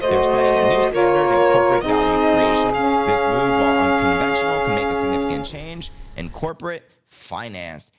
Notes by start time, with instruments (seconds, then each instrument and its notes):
0.00 cello A3, saxophone F#4 C5, violin D#5
0.91 cello A#3, saxophone F4 A#4, violin C#5
1.80 cello C4, saxophone D#4 G#4, violin D#5
2.73 cello C#4, saxophone C#4, violin F5